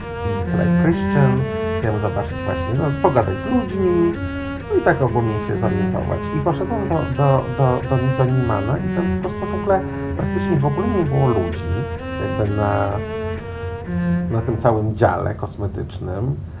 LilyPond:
\new Staff \with { instrumentName = "cello" } { \time 4/4 \tempo 4 = 130 ais4 f4 g4 a4 | ais4 c'4 cis'4 c'4 | gis4 cis'4 ais4 gis4 | fis4 gis4 cis4 cis'8 c'8 |
ais4 c'4 cis'4 fis4 | gis4 cis4 g4 gis4 | a4 ais4 c'4 cis'4 | a4 ais4 f4 ais,4 | }